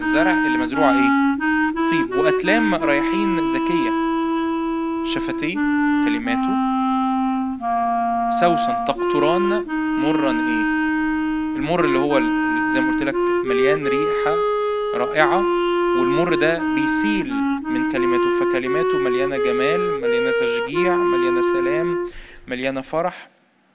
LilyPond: \new Staff \with { instrumentName = "clarinet" } { \time 4/4 \tempo 4 = 87 dis'4 cis'4 dis'8 e'8 fis'8 dis'8 | e'1 | d'4 c'2 ais4~ | ais4 f'4 dis'2~ |
dis'4 f'8 dis'4. f'8 g'8 | gis'2 f'2 | dis'4 cis'8 dis'8 f'4 fis'4 | gis'4 ais'4 f'2 | }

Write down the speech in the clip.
الزرع اللي مزروعة إيه؟ طيب وأتلام رياحين ذكيه شفتيه كلماته؟ سوسن تقطران مرا إيه؟ المر اللي هو زي ما قلت لك مليان ريحة رائعة والمر ده بيسيل من كلماته فكلماته مليانة جمال مليانة تشجيع مليانة سلام مليانة فرح.